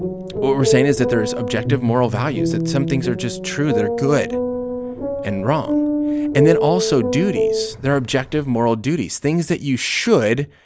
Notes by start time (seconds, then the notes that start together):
0.00 F#3
0.35 G#3
0.62 A3
0.99 B3
1.65 B2
2.35 E3
3.03 F#3
3.67 A#3
4.29 B3
5.00 C#4
5.65 D4
6.34 A3
7.01 B3
7.34 A3